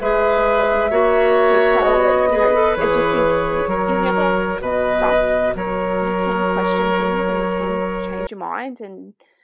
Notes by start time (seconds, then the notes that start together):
0.00 G#3 G#4 B4 E5
0.90 A#3 F#4 C#5
1.83 B3 D#5
2.31 G#4 B4
2.54 A4
2.75 E3 G#4 C#5
3.66 F#3 F#4 A#4
4.60 B2 B4 D#5
5.54 F#3 A#4 C#5